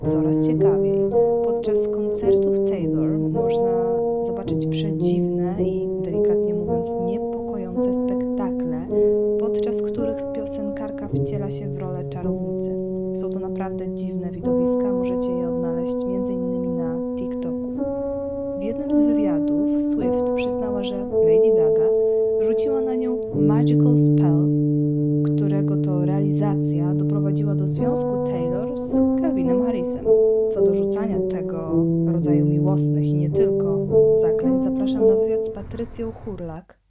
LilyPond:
\new Staff \with { instrumentName = "tuba" } { \time 4/4 \tempo 4 = 54 dis8 g8 ais8 gis8 g8 dis8 ais4 | dis8 f8 fis8 gis8 ais4 b4 | gis4 cis'4 cis4 fis4~ | fis4 b2. |
cis'4 d'4 b4 a4~ | a4 d2.~ | d4 b4 c'8 b8 a8 g8 | fis8 e8 d4 g8 a8 c'8 a8 | }